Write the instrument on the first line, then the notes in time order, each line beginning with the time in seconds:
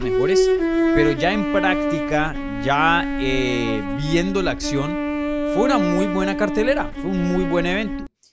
viola
0.01 F#4
0.58 E4
1.16 D4
2.32 C#4
4.62 D4
6.93 C#4